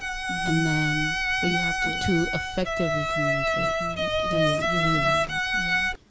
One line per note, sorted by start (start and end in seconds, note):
0.00 2.64 F#5
2.65 3.95 E5
3.95 4.60 D#5
4.60 5.26 E5
5.28 5.94 F#5